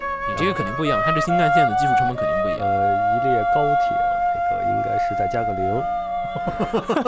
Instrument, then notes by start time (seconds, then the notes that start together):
flute
0.00 C#5
0.84 D#5
1.27 F5
1.68 F#5
2.14 D#5
2.56 F5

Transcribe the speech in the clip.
你这个肯定不一样，它这新干线的技术成本肯定不一样。呃，一列高铁那个应该是再加个零，